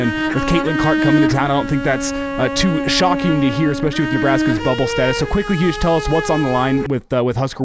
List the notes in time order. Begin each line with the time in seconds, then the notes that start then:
0.00 D#4
0.33 C#4
0.66 D#4
1.32 C#4
3.92 D#4
4.58 A#4
5.21 G#4